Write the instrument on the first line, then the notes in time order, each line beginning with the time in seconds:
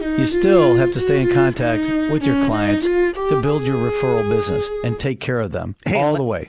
viola
0.00 D#4
0.31 F4
0.95 F#4
1.22 F4
1.58 D#4
2.20 C#4
2.50 D#4
2.81 F4
3.15 G4
3.43 G#4